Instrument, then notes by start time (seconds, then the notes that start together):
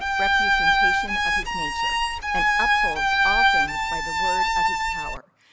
violin
0.00 G5
1.07 G#5
1.45 A#5
2.22 G#5
2.95 G5
3.67 A5